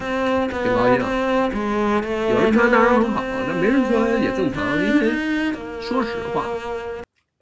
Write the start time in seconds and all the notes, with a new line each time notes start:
0.00 C4
0.51 B3
1.00 C4
1.53 G#3
2.03 A3
2.54 B3
3.01 C4
4.54 D4
5.04 D#4
5.54 A#3